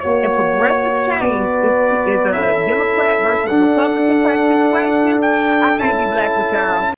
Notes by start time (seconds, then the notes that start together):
0.00 A#3 F#4 C#5
1.19 B3 B4 D5
2.32 C#4 E4 A4 E5
3.46 D4 F#5
5.21 G5
5.78 C#4 E4 A5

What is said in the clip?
and progressive change is to, is a Democrat versus Republican type situation, I can't be black with y'all.